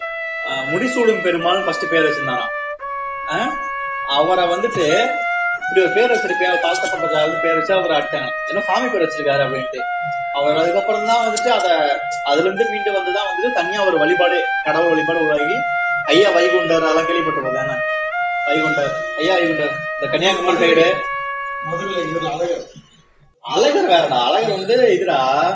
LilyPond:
\new Staff \with { instrumentName = "trumpet" } { \time 4/4 \tempo 4 = 86 e''2 d''2 | cis''2. f''4 | fis''4 gis''8 fis''8 e''4 dis''4~ | dis''2 f''2~ |
f''2 g''4 gis''4 | g''4 gis''4 f''4 dis''4 | cis''4 dis''4 f''4 dis''4~ | dis''4 cis''2. | }